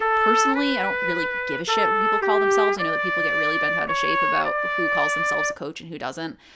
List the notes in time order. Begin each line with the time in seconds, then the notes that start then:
0.00 A4
0.54 B4
1.67 A4
2.21 G4
2.78 D5
3.87 C#5
4.44 D5